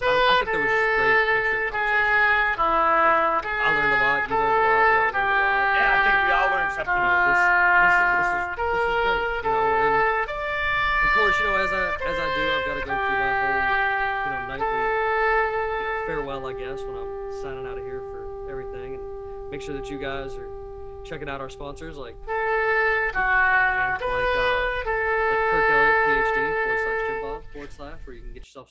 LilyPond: \new Staff \with { instrumentName = "oboe" } { \time 4/4 \tempo 4 = 70 b'8 a'4. gis'4 e'4 | gis'4 a'4 g'2 | f'2 ais'4 a'4 | d''2 c''4 g'4~ |
g'4 a'2 g'4~ | g'1~ | g'2 a'4 fis'4 | b'4 a'2. | }